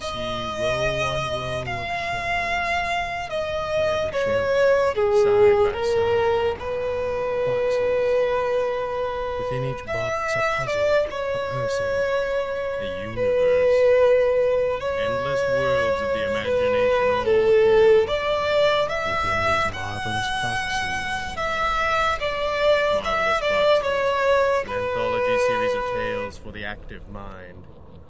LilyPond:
\new Staff \with { instrumentName = "violin" } { \time 4/4 \tempo 4 = 73 dis''2 f''2 | dis''4 cis''4 gis'4 ais'4 | b'1 | e''4 d''8 cis''2~ cis''8 |
b'2 cis''2 | b'4 a'4 d''4 e''4 | fis''2 e''4 d''4 | e''8 d''8 cis''4 b'2 | }